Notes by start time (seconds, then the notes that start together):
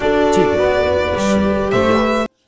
0.00 D4 F#4 A4 D5
0.57 B3 B4
1.13 G3 G4
1.70 A3 C5 E5
1.96 B4